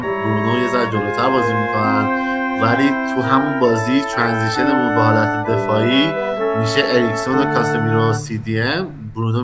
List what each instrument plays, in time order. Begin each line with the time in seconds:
0.00 tuba G3, trombone E4, trumpet C#5, clarinet A#5
0.91 tuba G#3, trombone F4, trumpet C5, clarinet G#5
1.38 tuba A#3
1.81 tuba C4, clarinet G5
2.74 trombone E4
3.23 trumpet A#4
3.62 tuba C#4, trumpet A4, clarinet A5
4.10 clarinet G5
4.52 trombone D4, tuba D4, clarinet F#5
5.43 tuba G3, trumpet B4, clarinet E5
5.90 trombone C#4
6.13 trombone B3
6.35 tuba A3, trombone C#4, trumpet A4
7.28 tuba D3, trombone A3, clarinet F#5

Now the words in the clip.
برونو یه ذره جلوتر بازی می‌کنن. ولی تو همون بازی transition مون به حالت دفاعی میشه اریکسون و کاسمیرو CDM برونو